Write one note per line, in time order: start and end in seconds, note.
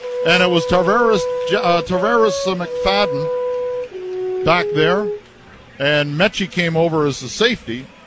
0.00 1.90 B4
1.90 2.55 C#5
2.59 3.90 B4
3.91 4.54 F#4
4.54 5.20 G#4